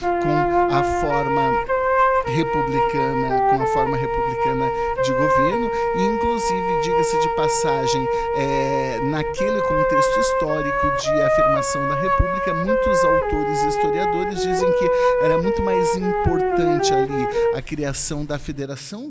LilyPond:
\new Staff \with { instrumentName = "flute" } { \time 4/4 \tempo 4 = 109 f'2 ais'4 c''4 | ais'2 g'8 a'8 ais'4~ | ais'4 c''4 ais'2~ | ais'1~ |
ais'4 c''2 cis''4 | dis''4 cis''2 c''4 | gis'2 fis'8 b'4. | ais'4 gis'8 fis'8 f'8 g'8 gis'8 ais'8 | }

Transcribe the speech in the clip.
com a forma republicana, com a forma republicana de governo, e inclusive, diga-se de passagem, é, naquele contexto histórico de afirmação da República, muitos autores e historiadores dizem que era muito mais importante ali a criação da federação